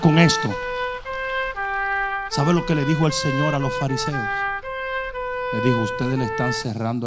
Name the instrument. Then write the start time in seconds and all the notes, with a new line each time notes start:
oboe
0.00 A4
0.49 B4
1.04 C5
1.55 G4
2.30 A4
2.55 B4
3.07 C5
3.59 B4
3.88 A4
4.11 G4
4.62 C5
5.13 B4
6.15 A4